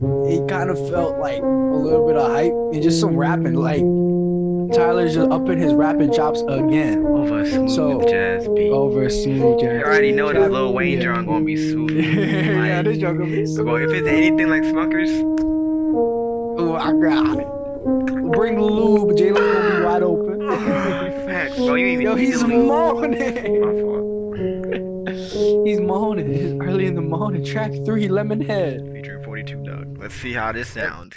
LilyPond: \new Staff \with { instrumentName = "tuba" } { \time 4/4 \tempo 4 = 64 cis4 cis'8 c'8 ais4 e4 | f4 ais8 c'8 d'8 ais8 dis'8 d'8 | c'8 ais8 gis4 ais8 gis8 g8 f8 | dis2. dis'4~ |
dis'4 ais4 dis'8 cis'8 c'8 ais8 | gis2 cis'4 b4 | ais4 gis4 fis4 gis4 | cis1 | }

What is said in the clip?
it kind of felt like a little bit of hype and just some rapping. Like Tyler's just up in his rapping chops again Over a smooth So, jazz beat. over smooth jazz. you already know this Lil Wayne yeah. drum gonna be smooth. yeah, this joke gonna be Bro, if it's anything like Smuckers, oh my god, bring lube. Jalen's gonna be wide open. Oh, facts, bro. You ain't even Yo, he's moaning. My fault. He's moaning. It's early in the morning. Track three, Lemonhead. Featuring 42 Dugg. Let's see how this sounds,